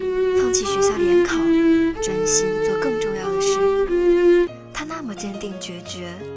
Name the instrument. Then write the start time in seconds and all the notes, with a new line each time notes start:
viola
0.00 F#4
0.63 G4
0.96 F4
1.29 E4
1.95 A4
3.23 G4
3.88 F4